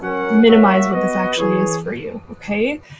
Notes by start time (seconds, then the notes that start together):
0.00 F#3 C#4 A#4 F#5
0.46 A#3 F#4 C#5 E5
0.93 B3 B4 D#5
1.36 E3 G#4 C#5